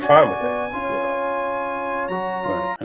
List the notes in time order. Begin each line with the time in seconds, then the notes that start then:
0.00 C#4 F#4 D5 G#5
0.40 B3
0.72 C#4 F4 C#5
2.08 F#3 F#4 A#5
2.42 F4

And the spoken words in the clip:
fine with that you know. Right. I